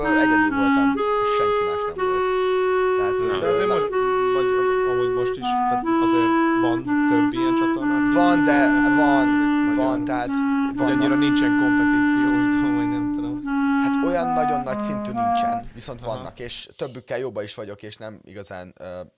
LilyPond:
\new Staff \with { instrumentName = "clarinet" } { \time 4/4 \tempo 4 = 123 dis'4 cis'4 gis'2 | fis'2. gis'4 | fis'2. b4 | e'2 d'4 e'4 |
d'1~ | d'4 cis'4 d'2~ | d'2.~ d'8 cis'8~ | cis'4 b4 gis4 ais4 | }